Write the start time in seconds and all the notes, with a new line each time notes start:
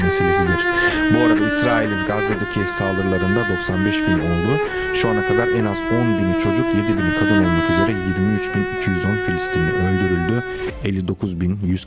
0.01 G4
0.46 F4
0.91 D#4
1.38 D4
1.86 D#4
2.09 G4
2.33 F4
3.73 D#4
4.20 G#4
4.67 F#4
5.60 E4
6.97 D#4
7.43 E4
7.88 F#4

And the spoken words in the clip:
meselesidir. Bu arada İsrail'in Gazze'deki saldırılarında 95 gün oldu. Şu ana kadar en az 10 bini çocuk, 7 bini kadın olmak üzere 23.210 Filistinli öldürüldü. 59.100